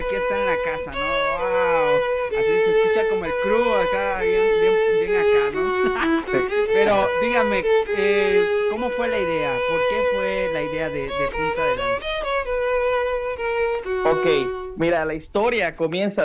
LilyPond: \new Staff \with { instrumentName = "violin" } { \time 4/4 \tempo 4 = 130 b'2 cis''4 b'4~ | b'4 a'2 b'4~ | b'4 a'2 gis'4 | fis'4 e'8 fis'8 gis'8 a'8 b'4~ |
b'8 a'8 gis'2 b'4~ | b'1 | cis''8 ais'8 b'8 cis''8 dis''8 cis''8 b'4~ | b'4 ais'4 fis'2 | }